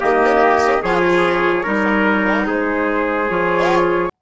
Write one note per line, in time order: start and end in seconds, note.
0.00 0.82 D#3
0.00 0.80 A#3
0.00 0.82 G4
0.00 0.82 D#5
0.82 1.65 F3
0.82 1.63 F4
0.82 1.63 G#4
0.82 2.46 C#5
1.63 2.48 G3
1.63 3.27 D#4
1.63 2.45 A#4
2.46 3.29 G#3
2.46 4.10 G#4
2.46 3.30 C5
3.29 4.10 F3
3.29 4.10 F4
3.29 4.10 C#5